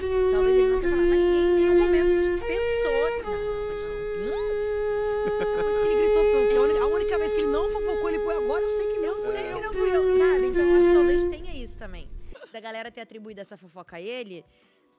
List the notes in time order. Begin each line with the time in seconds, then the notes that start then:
0.00 F#4
0.81 F4
2.41 A#4
3.23 G#4
9.73 F#4
10.53 F4